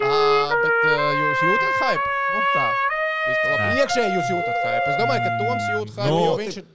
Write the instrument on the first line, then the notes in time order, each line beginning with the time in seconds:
trumpet
0.00 G#4
0.50 A#4
0.97 C5
1.94 C#5
2.89 D#5
3.88 F5